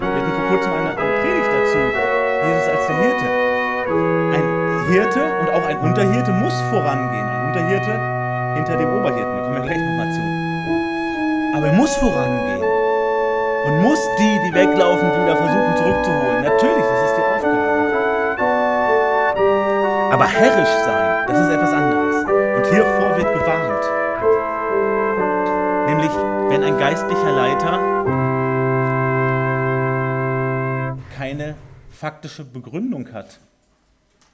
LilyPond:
<<
  \new Staff \with { instrumentName = "trumpet" } { \time 4/4 \tempo 4 = 62 fis''4 e''2 dis''4 | cis''2 dis''2~ | dis''2 gis''2~ | gis''4 a''2 fis''4 |
gis''4 a''4 fis''4 a''4 | ais''4 g''4 fis''4 d''4 | e''8 d''8 c''2 b'4~ | b'4 c''2. | }
  \new Staff \with { instrumentName = "horn" } { \time 4/4 ais'4 b'4 cis''4 b'4~ | b'4 ais'4 b'2~ | b'1 | cis''2. a'4 |
b'4 cis''4 a'4 d''4~ | d''4 e''4 d''8 a'8 b'4~ | b'4 a'2 g'4~ | g'1 | }
  \new Staff \with { instrumentName = "trombone" } { \time 4/4 cis'4 gis'4 fis'2 | gis'4 fis'2.~ | fis'2 e'2~ | e'2. d'4~ |
d'4 e'4 d'8 e'8 fis'4 | g'8 fis'8 e'4 fis'4 g'8 fis'8 | e'2 d'4. e'8 | f'4 e'2. | }
  \new Staff \with { instrumentName = "tuba" } { \time 4/4 fis4 gis4 ais4 b4 | e4 fis4 b,2~ | b,4 b4 e4 e'8 dis'8 | cis'8 b8 a2 d'8 cis'8 |
b4 a4 d'8 cis'8 b8 a8 | g4 a4 d'4 g4 | gis4 a8 g8 fis4 g4~ | g4 c2. | }
>>